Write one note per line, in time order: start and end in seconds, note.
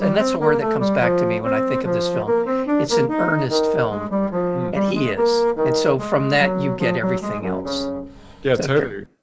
0.00 0.18 G3
0.18 0.38 C4
0.40 0.60 A#3
0.60 0.78 A3
0.78 0.99 G3
1.00 1.41 F3
1.43 1.84 C4
1.84 2.25 F3
2.26 2.45 A#3
2.45 2.66 C4
2.66 2.87 D4
2.89 3.08 A#3
3.08 3.48 D#4
3.48 3.89 D#3
3.89 4.10 G#3
4.10 4.30 G3
4.31 4.72 F3
4.75 4.94 G3
4.94 5.15 G#3
5.16 5.55 A#3
5.55 5.96 D#3
5.98 6.39 G#3
6.39 6.79 F#3
6.79 6.99 F3
7.02 7.21 F#3
7.21 7.41 G#3
7.41 7.62 F#2
7.63 8.05 C#3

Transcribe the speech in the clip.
And that's a word that comes back to me when I think of this film. It's an earnest film, mm. and he is. And so from that, you get everything else. Yeah, so, totally.